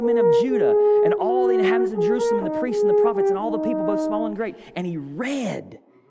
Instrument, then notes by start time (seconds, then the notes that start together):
horn
0.00 A#4
0.47 G#4
1.17 F#4
1.94 G#4
2.17 A#4
2.42 D#4
2.67 G#4
3.13 G4
3.38 D#4